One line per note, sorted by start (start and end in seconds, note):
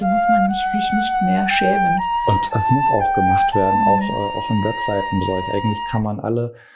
0.00 0.47 F5
0.47 1.48 F#5
1.48 1.98 G5
1.98 2.48 A#5
2.50 3.00 A5
3.00 3.50 G5
3.51 4.00 A5
4.00 6.02 A#5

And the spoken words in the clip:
Da muss man nicht, sich nicht mehr schämen. Und es muss auch gemacht werden, auch, äh, auch im Webseitenbereich. Eigentlich kann man alle